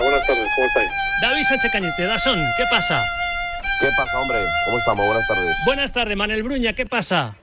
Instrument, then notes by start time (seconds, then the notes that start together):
violin
0.00 F5
0.23 G5
0.44 G#5
0.89 G5
1.81 F5
3.62 G5
4.05 F5
4.96 G5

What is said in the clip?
Buenas tardes, ¿cómo estáis? David Sánchez Cañete, Dasón, ¿qué pasa? ¿Qué pasa, hombre? ¿Cómo estamos? Buenas tardes. Buenas tardes, Manel Bruña, ¿qué pasa?